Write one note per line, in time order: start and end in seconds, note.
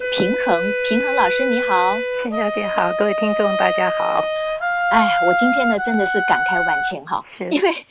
0.00 2.30 B4
2.30 4.59 D#5
4.59 5.74 F5
5.76 6.92 F#5